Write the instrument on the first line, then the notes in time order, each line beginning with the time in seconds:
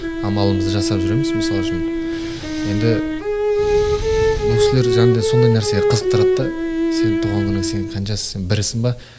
viola
0.00 E4
2.42 D#4
3.20 G#4
4.01 A4
4.37 G#4
4.78 F#4
5.19 A4
5.61 G#4
6.00 F#4
6.40 E4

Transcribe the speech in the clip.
амалымызды жасап жүреміз мысалы үшін. Енді бұл кісілер жаңағыдай сондай нәрсеге қызықтырады да сен туған күнің сен қаншасы сен бірісің ба?